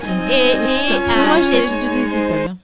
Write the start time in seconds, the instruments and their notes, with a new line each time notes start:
0.00 viola D#4, violin D#5 G#5
0.07 cello C4
0.85 cello C#4, viola F4, violin C#5
1.67 cello G#3, viola D#4
2.09 violin C5